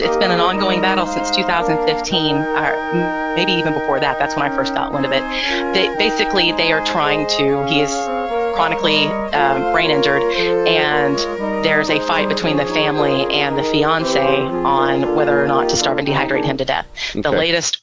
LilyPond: <<
  \new Staff \with { instrumentName = "flute" } { \time 4/4 \tempo 4 = 116 dis''2 f''2 | g''1~ | g''4. gis''2 g''8~ | g''8 gis''4 dis''4 f''4.~ |
f''4 dis''4 f''4 cis''4 | c''4 cis''4 dis''4 c''4 | cis''4 c''8 ais'4. c''4 | gis'2 g'8 f'8 g'8 gis'8 | }
  \new Staff \with { instrumentName = "viola" } { \time 4/4 g'8 gis'8 ais'4 c''4 ais'4~ | ais'1~ | ais'4. c''4 ais'4.~ | ais'8 c''2 cis''4.~ |
cis''2 c''4 ais'4 | a'4 ais'2 gis'4~ | gis'2. g'4 | f'2. dis'4 | }
  \new Staff \with { instrumentName = "saxophone" } { \time 4/4 ais4 dis'2 d'4 | dis'1~ | dis'2~ dis'8 f'4 dis'8~ | dis'4. gis'2~ gis'8 |
ais'2 f'2~ | f'2 dis'2 | cis'8 dis'8 f'4 dis'4 c'4~ | c'4 ais2 dis'8 d'8 | }
  \new Staff \with { instrumentName = "bassoon" } { \time 4/4 dis8 f8 g4 gis4 ais4 | dis2.~ dis8 dis'8~ | dis'8 cis'4 c'4 cis'4 dis'8~ | dis'8 gis2 cis'4 c'8 |
ais8 gis8 g4 a4 ais4 | f4 ais8 gis8 g4 gis8 g8 | f4 dis8 cis8 dis4 e4 | f8 dis8 d8 ais,8 dis8 d8 c8 ais,8 | }
>>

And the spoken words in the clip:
It's been an ongoing battle since 2015, or maybe even before that. That's when I first got wind of it. They basically they are trying to. He is chronically um, brain injured, and there's a fight between the family and the fiance on whether or not to starve and dehydrate him to death. The latest